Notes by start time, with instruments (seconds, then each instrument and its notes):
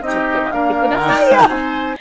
0.00 bassoon C4, clarinet D#4, oboe G4, flute D#5
0.51 clarinet A#3, bassoon D4, oboe A#4, flute F5
1.00 clarinet D#4, bassoon D#4, flute G5
1.47 bassoon C4, oboe C5, flute G#5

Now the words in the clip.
ちょっと待ってくださいよ。